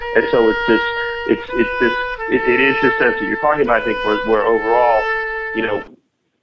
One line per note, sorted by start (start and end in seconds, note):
0.00 1.46 A#4
1.48 2.18 B4
2.18 3.64 A4
3.65 4.38 B4
4.38 5.84 A4